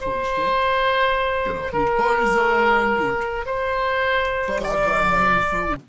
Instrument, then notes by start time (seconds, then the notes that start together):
oboe
0.00 C5
1.72 A#4
3.45 C5
4.63 D5